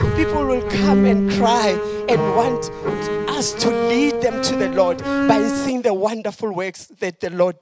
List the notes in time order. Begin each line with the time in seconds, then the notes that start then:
0.02 G#3
0.71 G3
1.41 G#3
2.14 D#3
2.88 G#3
3.57 A#3
4.28 C4
5.00 C#4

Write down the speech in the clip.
People will come and cry and want us to lead them to the Lord by seeing the wonderful works that the Lord